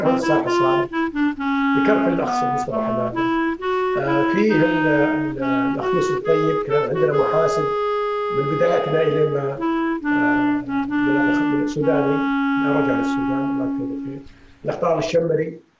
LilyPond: \new Staff \with { instrumentName = "clarinet" } { \time 4/4 \tempo 4 = 135 c'8 e'8 f'4 e'8 d'8 cis'4~ | cis'4 b4 a4 e'4 | fis'4 e'4 dis'2 | cis'4 fis'4 gis'4 a'8 fis'8 |
gis'1~ | gis'4. e'4 d'4. | cis'8 d'2 cis'4.~ | cis'1 | }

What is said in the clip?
المهندس صالح الصالح. ذكرت الأخ مصطفى حمادة. آه، فيه الاخ يوسف الطيب كان عندنا محاسب من بدايتنا إلى ما آه، من سوداني رجع للسودان الله يذكره بالخير. الأخطار الشمري